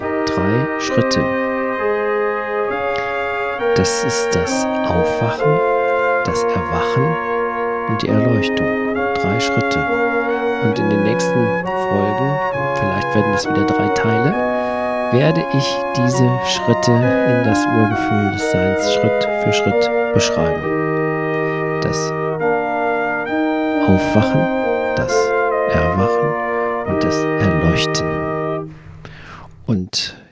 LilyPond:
<<
  \new Staff \with { instrumentName = "trumpet" } { \time 4/4 \tempo 4 = 67 dis''2. f''4 | g''2 f''4 cis''4~ | cis''4 dis''4 f''4. fis''8 | gis''4 ais''4 gis''4 fis''4 |
gis''2 ais''4 gis''4 | fis''4 f''4. dis''4.~ | dis''4 f''4 g''2 | f''8 dis''8 d''4 dis''2 | }
  \new Staff \with { instrumentName = "horn" } { \time 4/4 ais'4 c''2 cis''4~ | cis''2 c''4 ais'4~ | ais'4 gis'2 ais'4 | b'4 cis''4. b'8 ais'4 |
dis''4 cis''4. dis''4 f''8~ | f''8 dis''4. d''4 ais'4~ | ais'2. c''4~ | c''4 ais'2. | }
  \new Staff \with { instrumentName = "trombone" } { \time 4/4 g'2 gis'2 | ais'4 dis'4 f'2~ | f'4 dis'4 cis'2~ | cis'4 fis'4 f'4 fis'4~ |
fis'4 f'4 fis'8 f'8 b'8 f'8 | fis'8 ais'8 b'8 gis'8 ais'8. gis'16 g'4~ | g'4 d'4 dis'2 | f'2 g'2 | }
  \new Staff \with { instrumentName = "tuba" } { \time 4/4 dis'4 c'4 gis4 cis'4 | ais4 c'8 ais8 a4 ais4~ | ais4 c'4 cis'4 ais4 | f4 fis4 cis4 dis'8 cis'8 |
b4 cis'4 fis4 c'8 d'8 | dis'4 gis4 ais4 dis4~ | dis4 ais4 dis'8 d'8 c'8 ais8 | a4 ais4 dis2 | }
>>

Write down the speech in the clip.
drei Schritte. Das ist das Aufwachen, das Erwachen und die Erleuchtung. Drei Schritte. Und in den nächsten Folgen, vielleicht werden das wieder drei Teile, werde ich diese Schritte in das Urgefühl des Seins Schritt für Schritt beschreiben. Das Aufwachen, das Erwachen und das Erleuchten. Und